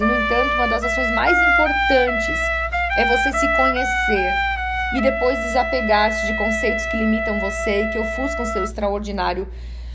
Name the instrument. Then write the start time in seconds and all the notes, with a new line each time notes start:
trumpet
0.00 D5
0.81 E5
1.25 F5
1.65 G5
2.07 E5
2.72 F5
2.90 G5
3.32 E5
3.75 F#5
4.16 G5
4.57 F#5
4.97 E5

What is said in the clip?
E no entanto, uma das ações mais importantes é você se conhecer e depois desapegar-se de conceitos que limitam você e que ofuscam seu extraordinário